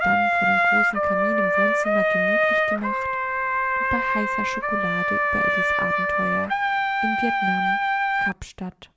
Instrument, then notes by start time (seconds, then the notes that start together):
trumpet
0.00 F5
0.94 D5
1.84 D#5
2.82 C5
4.61 D5
6.49 G5